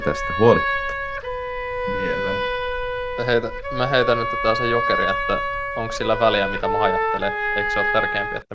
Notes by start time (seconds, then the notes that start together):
0.00 C#5
1.22 B4
3.63 C#5
5.99 B4
6.62 A4
7.19 G#4